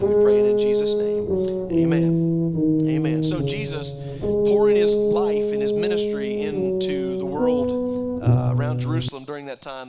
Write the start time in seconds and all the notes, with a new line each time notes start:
0.00 G#3
1.28 F#3
1.69 E3
2.54 D#3
3.36 C#3
4.21 G#3
6.53 F#3
7.38 B3
8.25 B2